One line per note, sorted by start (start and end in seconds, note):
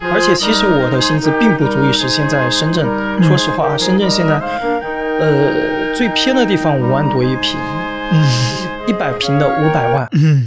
0.00 0.40 F3
0.00 0.40 F4
0.00 0.39 G#4
0.00 0.38 C5
0.38 0.78 G3
0.38 4.60 D#4
0.38 0.98 A#4
0.38 0.78 D#5
0.78 1.18 G#3
0.78 1.20 C5
0.98 1.18 G#4
1.21 1.61 D#3
1.21 1.59 G4
1.21 2.01 A#4
1.59 1.98 G3
1.59 1.97 A#4
1.97 2.78 G#3
1.97 2.77 G#4
1.97 2.81 C5
2.79 3.22 G3
2.79 3.18 A#4
2.79 3.20 A#4
3.18 3.59 G#3
3.18 3.58 G#4
3.18 3.59 C5
3.59 3.78 D#3
3.59 3.79 G4
3.59 3.99 A#4
3.78 3.98 F3
3.78 3.99 G#4
4.00 4.39 G3
4.00 4.39 A#4
4.00 4.40 D#5
4.39 4.59 G#3
4.39 4.59 C5
4.39 4.80 F5
4.59 4.81 A#3
4.59 4.80 D4
4.59 7.19 A#4
4.80 6.00 D#3
4.80 8.80 D#4
4.80 6.80 G5
6.00 6.78 D#4
6.78 7.18 G3
6.78 7.20 A#5
7.19 9.21 G#3
7.19 9.19 C5
7.19 8.79 G#5
8.79 9.57 G#4
8.79 9.19 D#5
9.20 9.61 C#4
9.20 9.98 C#5
9.20 9.61 F5
9.57 9.98 A#3
9.57 9.97 A#4
9.57 9.98 G5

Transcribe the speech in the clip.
而且其实我的薪资并不足以实现在深圳。说实话啊，深圳现在呃最偏的地方五万多一平，嗯一百平的五百万，嗯。